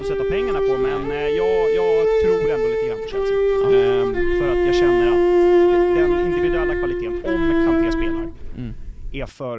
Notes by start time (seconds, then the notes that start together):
0.00 G4
1.03 A4
3.11 G4
4.13 F4
7.26 E4